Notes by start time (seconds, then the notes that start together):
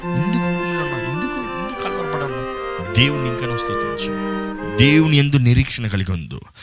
0.00 F3 F4 C5 A5
0.59 F4
0.88 E4
1.13 D4 D5
1.46 C4
1.70 B3 G4 G5
2.00 F5
2.29 C4 C5 D#5
2.57 A#3
2.83 A3 F4 F5
3.12 D#5
3.41 A#3 A#4 D5
3.72 G#3
3.97 G3 D#4 D#5
4.54 G#3 G#4 C5